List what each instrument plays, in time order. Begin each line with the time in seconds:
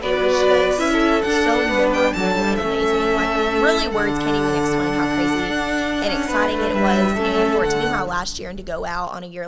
0.00 cello B3, viola F#4, violin B4 D5
0.77 cello C#4, viola E4, violin E5
0.92 violin A4
1.21 cello D4, viola D4, violin F#5
1.68 cello B3, violin B4
1.93 violin G5
2.13 cello F#3, violin A4 A5
2.35 cello G3
2.55 cello A3, viola C#4, violin E5
3.91 cello D3, viola D4, violin F#5
5.39 cello D4
6.07 cello C#4
6.26 cello B3, violin B4
6.52 cello A3
6.72 cello G3, violin E5
7.13 cello A3, viola C#4, violin A4
7.59 cello D3, viola A3, violin F#5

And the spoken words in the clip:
It was just so memorable and amazing. Like really words can't even explain how crazy and exciting it was. And for it to be my last year and to go out on a year